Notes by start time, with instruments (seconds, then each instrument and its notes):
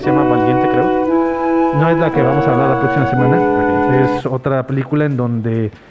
0.00 tuba D#4, clarinet F#4, saxophone B4, flute F#5
1.06 tuba E4, clarinet E4, flute G#5
2.11 tuba A#3, saxophone C#5, flute F#5
3.14 tuba G#3, clarinet D4, saxophone B4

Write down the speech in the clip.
se llama Valiente, creo. No es la que vamos a hablar la próxima semana. Ok. Es otra película en donde